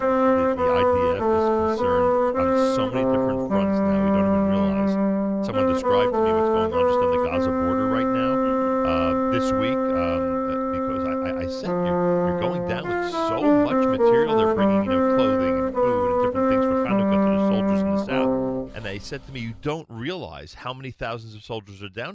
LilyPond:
\new Staff \with { instrumentName = "bassoon" } { \time 4/4 \tempo 4 = 103 c'4 b4 a4 b4 | c'4 c4 g2~ | g4. c'8 b8 a4 b8~ | b8 c'2.~ c'8~ |
c'1 | f2 f'8 e'8 d'8 c'8 | ais8 a8 g8 c'4. b4 | c'4 g2 c4 | }